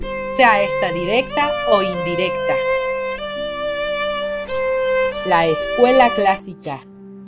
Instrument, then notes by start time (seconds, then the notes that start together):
violin
0.02 C5
1.29 D5
1.93 C5
3.17 D5
4.47 C5
5.11 D5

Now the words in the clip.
sea esta directa o indirecta. La escuela clásica.